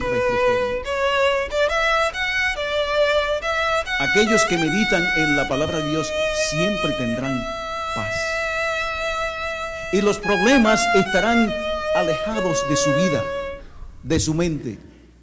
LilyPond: \new Staff \with { instrumentName = "violin" } { \time 4/4 \tempo 4 = 141 b'2 cis''4. d''8 | e''4 fis''4 d''2 | e''4 fis''4 e''8 fis''16 g''16 fis''4~ | fis''4 dis''2.~ |
dis''4 e''2.~ | e''1 | gis''4 f''4 fis''8 f''8 dis''4~ | dis''4 cis''2. | }